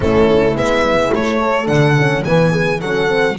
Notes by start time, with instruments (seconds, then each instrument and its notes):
0.00 double bass A3, horn C#4 E4, violin A4
0.55 double bass G#3, horn B3, violin E5
1.11 horn A3, double bass A3, violin C#5
1.39 horn A4
1.65 double bass D3, horn D4, violin F#5
1.98 horn C#4
2.23 double bass E3, horn B3 B4, violin G#5
2.51 horn G#4
2.80 double bass F#3, horn C#4 A4, violin F#5
3.07 horn C4